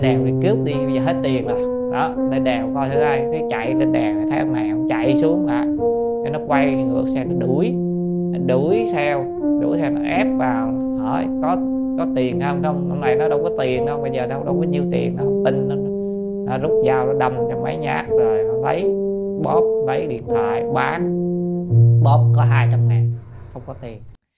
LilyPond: \new Staff \with { instrumentName = "tuba" } { \time 4/4 \tempo 4 = 83 c4 c'4 b4 c'4 | ais4 dis'2 d'4 | ais4 c'4 f2 | f'4 d'4 c'2~ |
c'4 f4 a4 ais4 | f4 g2 a4 | ais4 a4 g4 a4 | ais4 f4 ais,2 | }